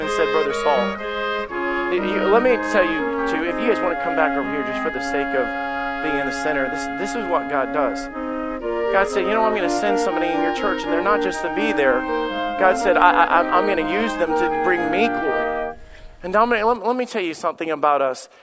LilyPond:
<<
  \new Staff \with { instrumentName = "flute" } { \time 4/4 \tempo 4 = 122 dis''2. cis''4 | dis''4 c''4 cis''4 dis''4 | f''4 dis''4 f''2~ | f''1~ |
f''8 dis''4 d''4 dis''4 f''8~ | f''8 g''4 gis''16 ais''16 gis''8 g''4.~ | g''4 f''2 dis''4 | f''8 g''16 gis''16 g''4 f''4 dis''4 | }
  \new Staff \with { instrumentName = "oboe" } { \time 4/4 c''4 cis''4 c''4 gis'4 | ais'4 gis'4. g'8 gis'4~ | gis'1~ | gis'1~ |
gis'4. ais'4 dis'4 ais'8~ | ais'1 | c''2 ais'8 gis'8 g'4 | c''4 ais'8 gis'4 g'4. | }
  \new Staff \with { instrumentName = "clarinet" } { \time 4/4 gis'4 ais'4 gis'4 f'4 | dis'2 cis'4 dis'4 | cis'4. c'8 cis'2~ | cis'1~ |
cis'8 dis'4 f'8 g'16 gis'8. fis'8 f'8 | d'8 dis'8 f'8 dis'8 f'8 d'8 dis'4~ | dis'4. d'16 c'16 d'4 dis'4~ | dis'2 d'4 ais4 | }
  \new Staff \with { instrumentName = "bassoon" } { \time 4/4 gis4. g8 gis4 cis4 | g4 gis4 ais4 c'4 | cis'4 gis4 cis2~ | cis2.~ cis8 cis'8~ |
cis'8 c'4 ais4 c'4 d'8 | ais8 dis'8 d'8 c'8 d'8 ais8 dis'8 d'8 | c'8 ais8 gis8 a8 ais8 b8 c'8 ais8 | gis4 ais4 ais,4 dis4 | }
>>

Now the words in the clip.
and said, Brother Saul. You, let me tell you, too, if you guys want to come back over here just for the sake of being in the center, this, this is what God does. God said, You know, I'm going to send somebody in your church, and they're not just to be there. God said, I, am going to use them to bring me glory. And Dominic, let, let, me tell you something about us.